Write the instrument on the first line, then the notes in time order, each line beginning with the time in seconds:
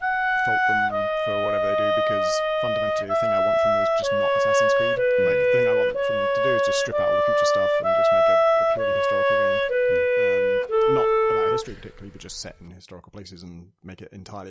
clarinet
0.00 F#5
0.90 D#5
3.08 E5
4.02 C#5
4.97 B4
5.94 C#5
6.91 D5
7.83 E5
8.76 C#5
9.69 B4
10.68 A4